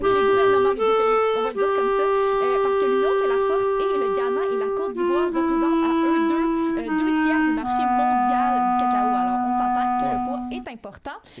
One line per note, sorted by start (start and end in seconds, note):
0.01 0.76 G4
0.76 1.52 A4
1.54 4.95 G4
4.95 5.31 F4
5.31 6.83 E4
6.84 7.59 D#4
7.59 10.63 B3